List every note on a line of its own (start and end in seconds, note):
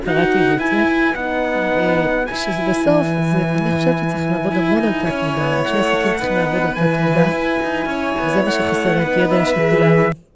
0.00 0.58 D#4
0.00 0.58 F#4
0.00 5.05 B4
0.06 0.59 F#5
0.58 1.14 E4
0.58 1.15 E4
0.58 1.14 G#5
1.14 2.27 B3
1.14 2.27 D#4
1.14 2.26 F#5
2.26 6.19 E4
2.26 2.85 E4
2.26 5.62 G#5
2.85 4.51 E3
4.51 4.79 E4
4.79 5.07 D#4
5.05 5.37 C#4
5.05 6.17 C#5
5.37 5.65 B3
5.63 6.21 A3
5.63 6.75 F#5
6.18 6.76 B3
6.18 6.75 D#4
6.18 7.87 B4
6.75 7.31 E3
6.75 9.01 E4
6.75 8.43 G#5
7.31 7.59 E4
7.63 7.85 D#4
7.85 8.13 C#4
7.85 8.98 C#5
8.19 8.46 B3
8.45 9.02 A3
8.45 9.29 F#5
8.98 9.56 B3
8.98 9.56 D#4
8.98 10.10 B4
9.30 10.12 E5
9.56 10.12 E3
9.56 10.12 G#4